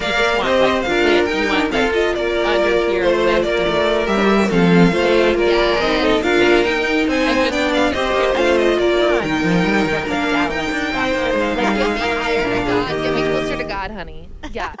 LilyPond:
<<
  \new Staff \with { instrumentName = "violin" } { \time 4/4 \tempo 4 = 140 f''4 dis''4 f''4 g''4 | f''8 dis''8 d''2 c''4 | d''4. e''4 f''4.~ | f''8 d''4 dis''4 f''4 g''8~ |
g''8 gis''4 g''8 f''8 dis''4 f''8 | dis''8 d''4 g''2 f''8~ | f''8 g''2 f''4.~ | f''2 dis''2 | }
  \new Staff \with { instrumentName = "violin" } { \time 4/4 d''4 c''4 ais'2 | a'4 ais'2 c''4 | ais'2~ ais'8 a'4 c''8~ | c''8 ais'4. a'8 ais'4.~ |
ais'8 c''4 d''4 c''4.~ | c''8 ais'2.~ ais'8~ | ais'4. c''4. ais'8 gis'8 | ais'4. gis'8 g'2 | }
  \new Staff \with { instrumentName = "viola" } { \time 4/4 ais'4 g'4 f'4 dis'8 d'8 | c'8 f'2.~ f'8~ | f'4. g'4 c'4 f'8~ | f'4. dis'4 f'4 dis'8~ |
dis'4. d'4 g'4 f'8~ | f'4. dis'2 d'8~ | d'8 dis'2.~ dis'8~ | dis'4 d'4 ais2 | }
  \new Staff \with { instrumentName = "cello" } { \time 4/4 ais4 c'4 d'4 dis'4 | f'4 ais2 a4 | ais8 a4 g4 f4 a8~ | a8 ais4 c'4 d'4 dis'8~ |
dis'8 c'4 b4 c'8 ais8 a8~ | a8 ais4 dis8 f8 g8 dis8 ais8~ | ais8 dis'8 d'8 c'8 ais8 gis8 g8 gis8 | ais4 ais,4 dis2 | }
>>